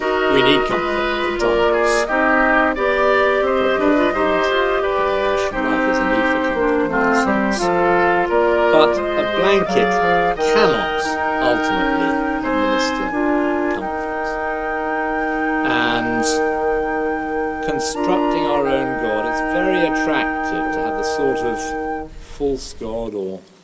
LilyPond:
<<
  \new Staff \with { instrumentName = "flute" } { \time 4/4 \tempo 4 = 87 dis''2 d''4 dis''4 | d''4 dis''2 d''4 | c''2. f''4 | d''4 dis''4 f''4 g''4~ |
g''2 gis''2 | g''1~ | g''2 ais''4 g''4~ | g''1 | }
  \new Staff \with { instrumentName = "oboe" } { \time 4/4 ais'4 b'4 ais'8 gis'8 g'4 | d''4 c''8 b'8 c''4 b'4 | g'2 f'8 g'8 a'4 | ais'4 c''4 d''4 dis''4 |
ais'2 c''4 ais'4~ | ais'1~ | ais'1~ | ais'1 | }
  \new Staff \with { instrumentName = "clarinet" } { \time 4/4 fis'4 f'2 dis'4 | g'4.~ g'16 f'16 g'2 | dis'4. d'8 c'4 f'4~ | f'4. g'8 gis'4 ais'4 |
dis'2. f'4 | dis'1~ | dis'2 f'4 dis'4~ | dis'1 | }
  \new Staff \with { instrumentName = "bassoon" } { \time 4/4 dis'4 gis4 ais4 c'4 | b4 c'8 d'8 dis'8 f'8 g'4 | c'4. ais8 a8 g8 f4 | ais4 gis4 fis8 f8 dis4 |
dis'4 cis'4 c'4 d'4 | dis'2. dis4~ | dis2 d'4 dis'4~ | dis'2 dis2 | }
>>